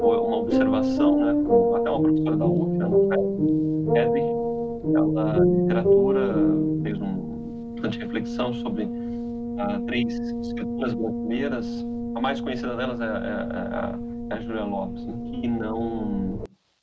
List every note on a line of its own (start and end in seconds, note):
0.00 0.48 A#3
0.50 0.97 C4
0.97 1.45 D4
1.48 1.94 A#3
1.94 2.42 D#3
2.42 2.90 F3
2.90 3.38 G3
3.38 3.86 D#3
3.86 4.83 A#3
4.83 5.31 D#3
5.34 5.83 F3
5.83 6.31 G3
6.31 6.78 D#3
6.78 16.46 A#3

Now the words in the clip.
uma observação, né, até uma professora da UF, Ana Edrich, ela de literatura fez uma importante reflexão sobre uh, três escritoras brasileiras, a mais conhecida delas é, é, é, é a Julia Lopes, né, que não